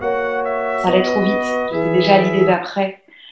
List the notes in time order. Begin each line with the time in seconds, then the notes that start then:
0.00 A#3 F#4 C#5 F#5
0.44 E5
0.86 B3 B4 D#5
1.70 E3 G#4 E5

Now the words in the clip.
ça allait trop vite. J'étais déjà à l'idée d'après,